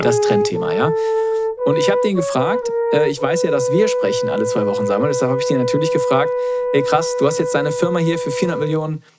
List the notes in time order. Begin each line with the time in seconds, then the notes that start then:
0.00 G#4
0.54 A4
1.57 B4
2.14 C#5
2.36 B4
2.62 A#4
3.17 B4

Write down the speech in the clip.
das Trendthema, ja. Und ich habe den gefragt, äh, ich weiß ja, dass wir sprechen alle zwei Wochen, Samuel, deshalb habe ich den natürlich gefragt, hey krass, du hast jetzt deine Firma hier für 400 Millionen